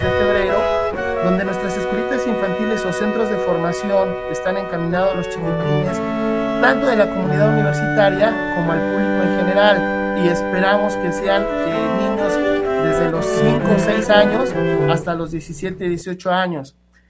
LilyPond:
<<
  \new Staff \with { instrumentName = "clarinet" } { \time 4/4 \tempo 4 = 128 dis''4 e''4 fis''8 e''8 dis''4~ | dis''1~ | dis''2~ dis''8 cis''4 d''8~ | d''8 e''2. fis''8~ |
fis''4. a''4 g''4.~ | g''1 | e''2 d''4 e''4 | d''4 c''4 b'4 c''8 b'8 | }
  \new Staff \with { instrumentName = "horn" } { \time 4/4 b'2 cis''4 b'4~ | b'1~ | b'2~ b'8 a'4.~ | a'1~ |
a'2~ a'8 b'4.~ | b'1~ | b'4 a'4. g'4. | fis'4 e'4 d'8 e'16 fis'16 g'4 | }
  \new Staff \with { instrumentName = "cello" } { \time 4/4 fis'4 gis'4 fis'2~ | fis'1~ | fis'1~ | fis'8 cis'2. d'8~ |
d'1~ | d'1 | e'8 d'8 c'4 d'4 c'8 b8 | a4 g8 a8 b4 e'4 | }
  \new Staff \with { instrumentName = "double bass" } { \time 4/4 b4 gis4 ais4 b4~ | b1~ | b2~ b8 fis4 e8 | d8 a2. d8~ |
d4. fis4 g4.~ | g1 | gis4 a4 b4 c'4 | fis8 d8 e8 fis8 g8 fis8 e8 d8 | }
>>